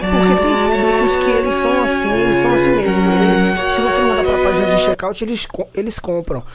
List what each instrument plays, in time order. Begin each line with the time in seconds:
0.00 cello F#3, viola F#4, violin D5 A5
0.38 cello G#3
0.71 cello A3, violin C#5
1.07 cello B3
1.44 cello C#4, violin G#5
2.11 cello C#3, viola F4
2.49 violin B4
2.82 cello F#3, viola C#4, violin A#4 F#5
3.55 cello A#3, viola F#4, violin C#5
4.23 cello B3, violin B4 D#5
4.60 violin D#5